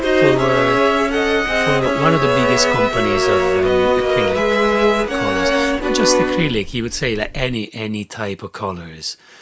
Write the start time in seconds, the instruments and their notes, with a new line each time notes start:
0.00 cello D#4, viola F#4, violin C5 D#5
0.36 cello C#4, viola G#4, violin C#5 E5
1.10 viola A4, violin D#5 F#5
1.48 cello C4, viola G#4
1.81 cello C#4, violin C#5 E5
2.19 cello B3
2.72 violin B4
2.91 cello A#3, viola F#4, violin C#5
3.62 cello B3, violin B4 D#5
3.99 cello A#3
4.34 cello G#3, viola G#4, violin E5
5.06 cello A#3, viola C#4, violin C#5 F#5
5.79 cello B3, viola D4, violin F#4 B4